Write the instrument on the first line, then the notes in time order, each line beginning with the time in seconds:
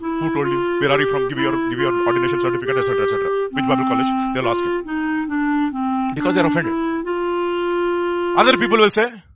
clarinet
0.00 E4
0.41 F4
0.87 G4
1.34 E4
1.75 F4
2.63 G4
3.50 C4
4.39 F4
4.84 D#4
5.27 D4
5.71 C4
6.16 D4
6.60 E4
7.03 F4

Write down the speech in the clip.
Who told you? Where are you from? Give your, give your ordination certificate, etc., etc. Which Bible college? They'll ask him. Because they're offended. Other people will say,